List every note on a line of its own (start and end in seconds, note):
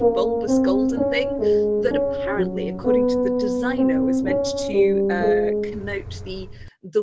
0.00 0.47 A#3
0.47 0.94 C4
0.96 1.39 C#4
1.39 1.86 G#3
1.90 2.36 C#4
2.36 2.83 F#3
2.84 3.77 B3
3.77 4.24 C4
4.26 4.72 C#4
4.72 5.19 G3
5.20 5.68 G#3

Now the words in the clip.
of bulbous golden thing that apparently, according to the designer, was meant to uh, connote the the